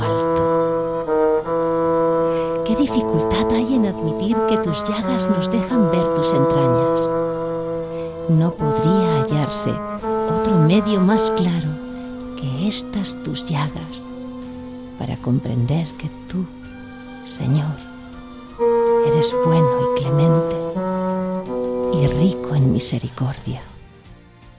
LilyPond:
\new Staff \with { instrumentName = "bassoon" } { \time 4/4 \tempo 4 = 84 e4. dis8 e2 | a,2 a8 gis8 fis4 | e1 | a4 gis4 a4 gis8 a8 |
b1~ | b1~ | b2 ais4 b4 | e4 fis4 b,2 | }